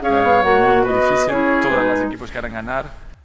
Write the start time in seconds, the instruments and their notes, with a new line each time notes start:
0.00 bassoon C#4, clarinet G#4, oboe C#5, flute F5
0.22 bassoon B3
0.42 bassoon A#3, clarinet F#4, flute F#5
0.83 bassoon B3, oboe B4, flute D#5
1.27 bassoon C#4, clarinet E4, oboe G#4, flute C#5
1.68 bassoon G#3, clarinet D#4, flute B4